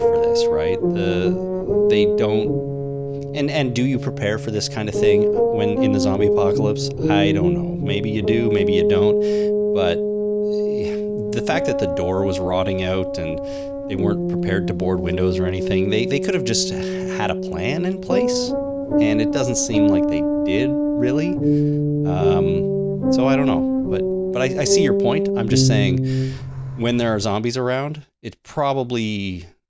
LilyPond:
\new Staff \with { instrumentName = "tuba" } { \time 4/4 \tempo 4 = 73 ais4 f8 fis8 gis4 cis4~ | cis2 gis8 ais8 c'8 gis8 | cis8 dis8 f8 cis8 gis2~ | gis2 cis'2~ |
cis'4 f4 fis2~ | fis2 b8 cis'8 d'8 cis'8 | d'2 d4 g4 | c'4 fis4 g4 c4 | }